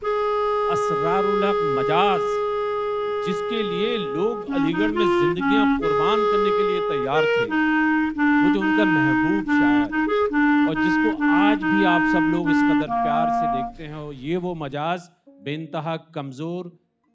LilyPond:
\new Staff \with { instrumentName = "clarinet" } { \time 4/4 \tempo 4 = 140 gis'1~ | gis'1~ | gis'2~ gis'8 cis'8 dis'8 f'8~ | f'8 cis'4 gis'2~ gis'8~ |
gis'8 ais'4 dis'4. d'4 | dis'2 d'4 dis'8 gis'8 | d'4 dis'4 d'4 dis'4~ | dis'4 d'4 ais2 | }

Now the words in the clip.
اسرار الحق مجاز، جس کے لیے لوگ علی گڑھ میں زندگیاں قربان کرنے کے لیے تیار تھے۔ وہ جو ان کا محبوب شاعر اور جس کو آج بھی آپ سب لوگ اس قدر پیار سے دیکھتے ہیں، یہ وہ مجاز بے انتہا کمزور